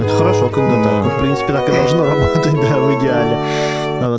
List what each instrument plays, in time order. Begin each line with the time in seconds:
0.00 tuba G#2, trombone B3, saxophone D#4, violin G#4
0.50 tuba G#3, trombone D#4, saxophone G#4, violin B4
1.01 tuba A#3, trombone C#4, violin C#5
1.25 saxophone F#4
1.51 tuba B3, trombone B3, violin D#5
2.03 tuba G#3, saxophone E4, violin E5
2.53 tuba A3, trombone A3, violin C#5
3.04 tuba D3, saxophone F#4, violin D5